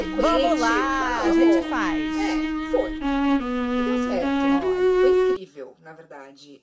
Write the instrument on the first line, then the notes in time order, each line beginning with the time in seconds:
viola
0.00 D#4
1.23 E4
1.61 D#4
3.01 C#4
3.40 B3
4.21 C#4
4.61 F#4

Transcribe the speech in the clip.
Vamos lá, a gente faz. É, foi. E deu certo. Olha. Foi incrível, na verdade.